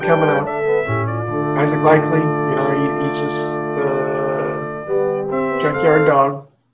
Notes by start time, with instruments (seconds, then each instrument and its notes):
0.00 tuba G3, trombone D4, horn B4, trumpet G5
0.42 tuba A3, horn A4, trumpet E5
0.65 trombone B3
0.84 tuba A2, trombone C#4, horn G4
1.06 horn F4, trumpet D5
1.28 tuba D3, trombone A3
4.86 tuba G3, trombone B3, horn G4
5.30 trombone C4, tuba C4, trumpet E5
5.49 tuba B3
5.72 tuba A3, horn A4, trumpet F5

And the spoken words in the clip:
coming up. Isaac Likekele, you know, he, he's just the junkyard dog,